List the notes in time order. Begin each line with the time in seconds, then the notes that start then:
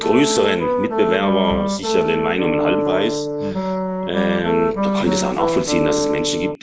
0.00 A3
0.59 B3
0.89 A3
1.20 G3
1.82 A3
2.36 D3
3.53 F#3
4.12 G3
4.43 A3
4.75 G3
5.05 F#3
5.35 E3
5.65 D3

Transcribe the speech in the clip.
größeren Mitbewerbern sicher den Wein um einen halben Preis. Mhm. Ähm, da kann ich das auch nachvollziehen, dass es Menschen gibt,